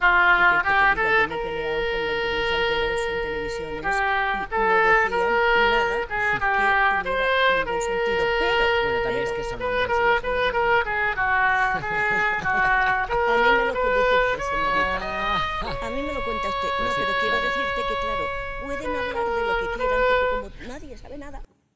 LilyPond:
\new Staff \with { instrumentName = "oboe" } { \time 4/4 \tempo 4 = 94 f'4 g'8 a'8 ais'2~ | ais'2 g'4 a'4 | ais'4. gis'8 g'4 c''4 | ais'2. b'8 ais'8 |
b'8 ais'8 gis'8 fis'4 gis'4 fis'8~ | fis'8 ais'4 b'4 cis''4 dis''8~ | dis''8 cis''2.~ cis''8~ | cis''4. b'8 ais'4 b'4 | }